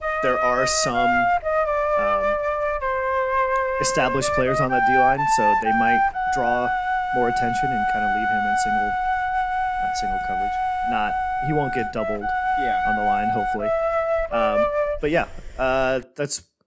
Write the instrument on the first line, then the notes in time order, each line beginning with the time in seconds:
flute
0.00 D#5
0.92 F5
1.42 D#5
1.65 D5
2.80 C5
4.21 D5
4.44 D#5
4.68 G5
5.16 A5
5.64 G5
6.13 F#5
11.95 E5
12.20 F#5
13.58 E5
14.30 D5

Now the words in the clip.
there are some um, established players on that D line, so they might draw more attention and kind of leave him in single, not single coverage. Not he won't get doubled Yeah. on the line, hopefully. Um, but yeah, uh, that's